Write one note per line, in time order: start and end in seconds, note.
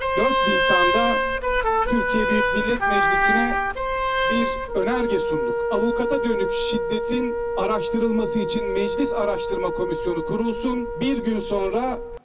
0.00 1.41 C5
1.42 1.63 B4
1.63 1.86 A4
1.86 2.80 B4
2.80 3.73 G4
3.75 4.67 C5
4.67 12.17 A#4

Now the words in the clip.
4 Nisan'da Türkiye Büyük Millet Meclisi'ne bir önerge sunduk. Avukata dönük şiddetin araştırılması için Meclis Araştırma Komisyonu kurulsun. Bir gün sonra